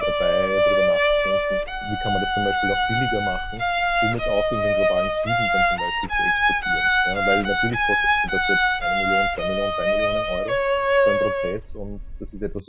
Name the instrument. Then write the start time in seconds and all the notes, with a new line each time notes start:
violin
0.00 D5
1.67 F#5
3.59 F5
4.18 D#5
5.26 F5
5.77 A#5
6.09 G#5
6.62 F#5
7.15 F5
7.44 F#5
7.73 G#5
8.28 F#5
8.81 F5
9.38 D#5
10.48 C#5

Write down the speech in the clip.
dabei, darüber nachzudenken, wie kann man das zum Beispiel auch billiger machen, um es auch in den globalen Süden dann zum Beispiel zu exportieren. Ja, weil natürlich kostet das jetzt eine Million, zwei Millionen, drei Millionen Euro, so ein Prozess und das ist etwas,